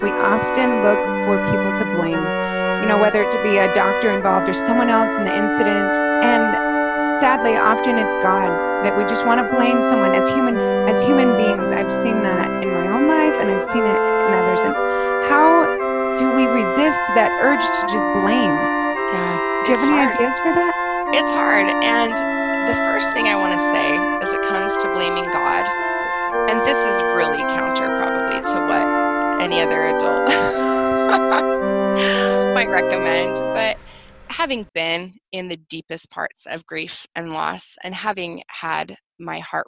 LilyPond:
<<
  \new Staff \with { instrumentName = "clarinet" } { \time 4/4 \tempo 4 = 57 b'2 cis''4 d''4 | e''4 fis''2 g''4 | f''4 e''4 d''4 c''4~ | c''4 f''2 e''4 |
a''4 ais''2 a''4 | ais''4 a''2 g''4 | a''4 g''2 f''4 | g''8 f''8 e''4 d''4 c''4 | }
  \new Staff \with { instrumentName = "trumpet" } { \time 4/4 fis'4 b'4 ais'4 b'4 | a'2. g'4~ | g'2~ g'8 f'8 e'4 | g'4 c''4 d''4 c''4~ |
c''4 d''4 c''2 | d''4 e''4 d''4. c''8~ | c''4 d''4 c''8 ais'8 a'4 | g'1 | }
  \new Staff \with { instrumentName = "trombone" } { \time 4/4 d'2 fis'2 | e'4 d'2.~ | d'4 c'4 b4 g4 | e'4 a'4 g'2 |
f'2 g'4 f'4~ | f'4 e'4 f'4 g'4 | f'8 e'16 f'4~ f'16 e'4 f'4 | d'4 c'4. b8 dis'4 | }
  \new Staff \with { instrumentName = "bassoon" } { \time 4/4 b4 g4 fis4 b4 | cis'4 d'2 b4~ | b4 c'4 g4 c4 | c'8 b8 a4 b4 c'4 |
f'8 e'8 d'4 e'4 f'4 | d'4 cis'4 d'4 e'4 | f'4 ais4 c'4 d'4 | b4 c'4 g4 c4 | }
>>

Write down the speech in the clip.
we often look for people to blame. You know, whether it to be a doctor involved or someone else in the incident. And sadly, often it's God that we just want to blame someone as human as human beings. I've seen that in my own life and I've seen it in others. And how do we resist that urge to just blame? Yeah. Do you have any hard. ideas for that? It's hard. And the first thing I want to say as it comes to blaming God, and this is really counter probably to what any other adult might recommend, but having been in the deepest parts of grief and loss and having had my heart